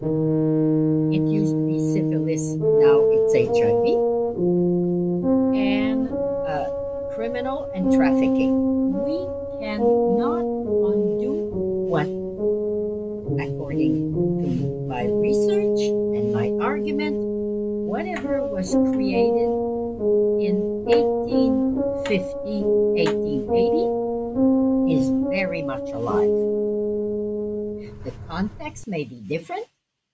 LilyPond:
\new Staff \with { instrumentName = "tuba" } { \time 4/4 \tempo 4 = 69 dis2. a4 | ais4 f4 c'4 cis'4~ | cis'4 c'4~ c'16 cis'4 ais8.~ | ais16 gis4 fis4 gis4 cis8 dis16~ |
dis16 f8 cis8 gis2~ gis8.~ | gis4 cis'8 c'8 ais4 gis4 | ais8 c'8 cis'4 gis4 ais4 | c'4 cis'4 gis2 | }